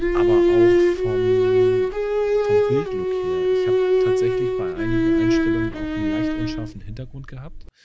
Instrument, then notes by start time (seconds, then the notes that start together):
viola
0.00 F4
0.95 F#4
1.91 G#4
2.85 F#4
4.76 E4
5.73 D#4